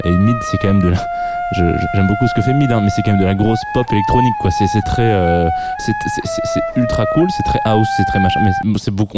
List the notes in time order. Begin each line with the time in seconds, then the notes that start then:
0.00 D#5
0.96 F5
3.36 F#5
3.60 G#5
3.86 A5
4.33 G#5
4.80 F#5
5.74 G#5
6.24 E5
6.72 D#5
7.20 G#5
7.68 G5